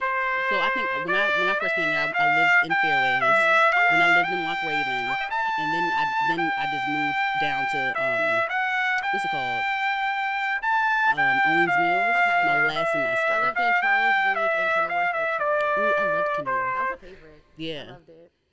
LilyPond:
\new Staff \with { instrumentName = "trumpet" } { \time 4/4 \tempo 4 = 113 c''2 d''4 e''4 | f''4 g''4 e''4 f''4 | g''2 a''2 | g''2. e''4 |
fis''4 g''2. | a''4 g''4 f''2 | e''4. f''8 g''4 e''4 | f''8 e''8 d''2 c''4 | }